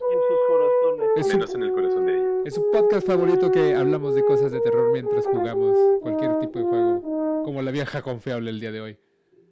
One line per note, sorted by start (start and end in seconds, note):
0.00 0.98 B4
0.98 1.20 A4
1.20 1.46 G4
1.48 2.49 F#4
2.51 2.99 G#4
2.99 4.00 F#4
4.00 4.50 G#4
4.51 5.02 A#4
5.02 5.24 G#4
5.24 5.36 G4
5.36 5.48 F4
5.51 6.01 G4
6.01 6.51 D#4
6.54 7.03 F4
7.03 7.53 D#4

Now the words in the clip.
Y en sus corazones. Es su, Menos en el corazón de ella. es su podcast favorito que hablamos de cosas de terror mientras jugamos cualquier tipo de juego. Como la vieja confiable el día de hoy.